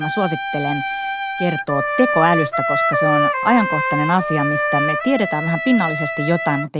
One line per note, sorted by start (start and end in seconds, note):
0.00 1.66 G5
1.67 2.51 D5
2.52 2.92 E5
2.92 3.33 D5
3.33 4.17 C5
4.17 5.00 D5
5.00 6.67 E5